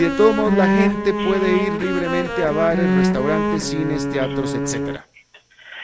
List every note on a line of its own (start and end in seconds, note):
0.00 0.45 C#4
0.45 0.90 G3
0.90 1.80 G#3
1.82 2.04 C#4
2.04 2.25 C4
2.25 2.48 A#3
2.48 2.70 G#3
2.73 3.15 F#3
3.15 3.60 G#3
3.62 4.96 C#3